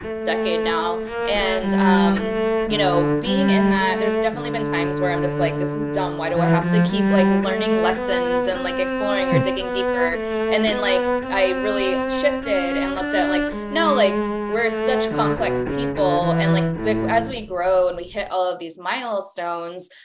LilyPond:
\new Staff \with { instrumentName = "cello" } { \time 4/4 \tempo 4 = 111 a2 ais8 a8 g4 | a4 d4 g4 a4 | d2.~ d8. e16~ | e16 f8 g4 a4 b4 c'16~ |
c'4.~ c'16 b4 a4 b16~ | b8. c'2~ c'16 cis'4 | d'4 gis2 a4 | d8 b,8 cis8 d8 e4 a,4 | }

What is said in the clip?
decade now. And um you know being in that there's definitely been times where i'm just like this is dumb. Why do i have to keep like learning lessons and like exploring or hmm. digging deeper? And then like i really shifted and looked at like no like we're such complex people and like the, as we grow and we hit all of these milestones